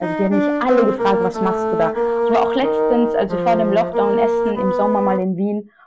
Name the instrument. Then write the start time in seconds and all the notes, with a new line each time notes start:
bassoon
0.01 D#4
0.30 D4
0.67 C4
0.98 A#3
1.33 A3
1.94 A#3
2.61 D#3
3.28 F3
3.91 A#3
4.54 B3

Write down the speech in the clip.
Also die haben mich alle gefragt, was machst du da? Ich war auch letztens, also vor dem Lockdown Essen im Sommer mal in Wien